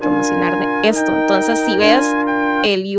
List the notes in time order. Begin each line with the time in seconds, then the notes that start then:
0.00 D4 F4 A#4 G#5
0.87 D#4
0.93 G5
1.77 D4 F4 G#5
2.26 G5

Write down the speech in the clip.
promocionar esto. Entonces, si ves el